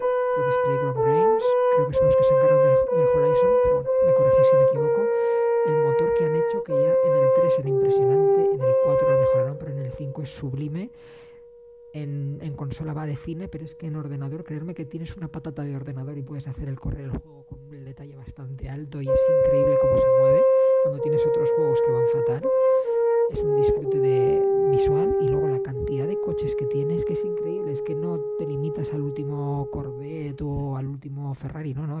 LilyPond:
\new Staff \with { instrumentName = "horn" } { \time 4/4 \tempo 4 = 63 b'4 a'8 b'8 c''4 b'4 | c''4 ais'2 c''4 | g'4 c''4 ais'2~ | ais'1~ |
ais'1 | c''2 ais'4. c''8 | ais'8 gis'8 g'2 gis'4~ | gis'1 | }